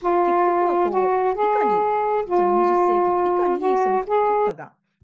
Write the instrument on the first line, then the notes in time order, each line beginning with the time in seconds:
saxophone
0.02 F4
0.90 F#4
1.34 G#4
2.25 F4
3.58 F#4
4.06 G#4